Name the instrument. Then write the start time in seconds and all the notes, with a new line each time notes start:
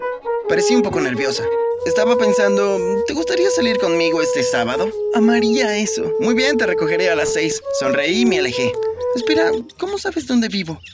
horn
0.00 B4
0.24 A#4
0.44 G#4
0.90 F#4
1.14 G#4
1.34 A#4
1.77 B4
2.67 A#4
3.16 B4
4.71 A4
4.90 G#4
5.84 A4
7.62 C#5
8.06 F#4
8.51 B4
8.73 A4
8.97 B4
9.19 A4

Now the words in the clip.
Parecía un poco nerviosa. Estaba pensando, ¿te gustaría salir conmigo este sábado? Amaría eso. Muy bien, te recogeré a las seis. Sonreí y me alejé. Espera, ¿cómo sabes dónde vivo?